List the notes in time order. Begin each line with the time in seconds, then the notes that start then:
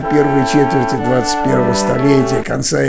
0.00 C#4 E4 A4 G5
0.97 D4 F#5
1.45 G3 B4 E5
1.95 A3 C#4 A4
2.17 G4